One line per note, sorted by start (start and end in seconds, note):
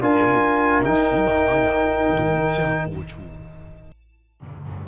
0.00 0.83 D4
0.00 0.84 F4
0.00 2.91 A#4
0.00 0.84 G#5
0.84 2.08 D#4
0.84 2.91 D#4
0.84 2.91 G5
2.09 2.92 D#3